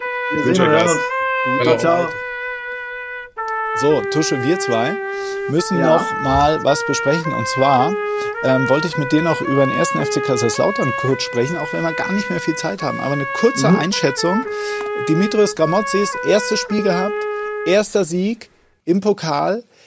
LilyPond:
\new Staff \with { instrumentName = "trumpet" } { \time 4/4 \tempo 4 = 108 b'4 a'8 b'8 c''4 b'4~ | b'2 a'4 g'4~ | g'2 a'2 | ais'4 c''4 gis'4 ais'4 |
b'4 cis''4 gis'4 cis''4 | b'2. cis''4~ | cis''4 b'8 a'8 gis'2 | cis''4 b'4 gis'2 | }